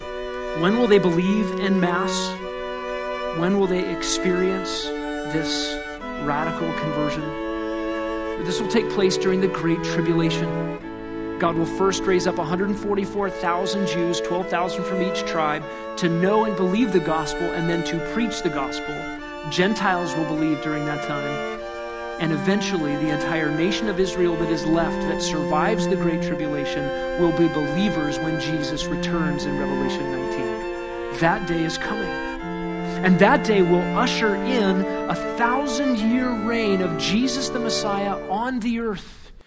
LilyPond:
<<
  \new Staff \with { instrumentName = "violin" } { \time 4/4 \tempo 4 = 50 d''4 cis''4 d''4 e''4 | fis''4 e''8 d''8 cis''4 b'4~ | b'4 a'2 cis''4 | e''4 cis''4 fis''4 f''4 |
a''4 f''4 g''2 | a''2 g''2 | a''2 g''4 f''4~ | f''4 e''8 d''8 e''4 d''4 | }
  \new Staff \with { instrumentName = "violin" } { \time 4/4 b'4. ais'8 b'4 a'4~ | a'4 b'4 a'2 | gis'4 e'2 a'4 | b'4 a'2. |
d''2. c''4~ | c''1~ | c''2~ c''8 ais'8 a'4~ | a'2~ a'8 g'8 fis'4 | }
  \new Staff \with { instrumentName = "viola" } { \time 4/4 fis'2. e'4 | d'4 b4 e'4 fis'4 | e'8 d'8 cis'2 e'4~ | e'2 d'2 |
f'2. e'4 | f'2. e'4 | f'2~ f'8 e'4. | d'2 cis'4 a4 | }
  \new Staff \with { instrumentName = "cello" } { \time 4/4 b4 fis4 b4 cis'4 | d'4 gis4 a4 d4 | e4 a,2 a4 | gis4 a4 d'2~ |
d'8 c'8 ais8 a8 ais8 g8 c'8 ais8 | a8 g8 f4 c'4 c4 | f8 g8 a8 ais8 c'4 f4~ | f8 g8 a4 a,4 d4 | }
>>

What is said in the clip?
When will they believe en masse? When will they experience this radical conversion? This will take place during the Great Tribulation. God will first raise up 144,000 Jews, 12,000 from each tribe, to know and believe the gospel and then to preach the gospel. Gentiles will believe during that time. And eventually, the entire nation of Israel that is left, that survives the Great Tribulation, will be believers when Jesus returns in Revelation 19. That day is coming. And that day will usher in a thousand year reign of Jesus the Messiah on the earth.